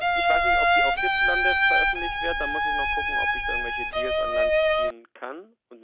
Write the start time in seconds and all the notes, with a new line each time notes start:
0.00 F5
0.96 G5
1.94 G#5
3.92 D#5